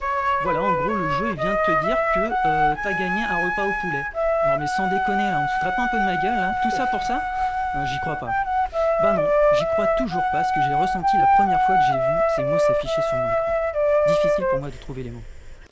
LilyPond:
\new Staff \with { instrumentName = "flute" } { \time 4/4 \tempo 4 = 131 cis''4 b'4 cis''4 dis''4 | e''4 fis''4 gis''2~ | gis''4 e''4 fis''2~ | fis''1~ |
fis''2 g''8 fis''8 e''4 | d''4 e''4 fis''2 | g''4 fis''4 e''4 d''4 | e''2 d''4. c''8 | }